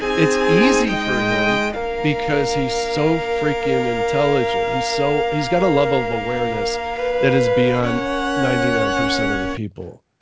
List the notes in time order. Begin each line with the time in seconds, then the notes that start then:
0.00 C4 D#4 G#4 G#5
0.86 G#3 D#5 G5
1.73 A#3 D4 A#4 F5
6.96 B4
7.82 C#4 C#5 F#5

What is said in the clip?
it's easy for him because he's so freaking intelligent. He's so, he's got a level of awareness that is beyond 99% of the people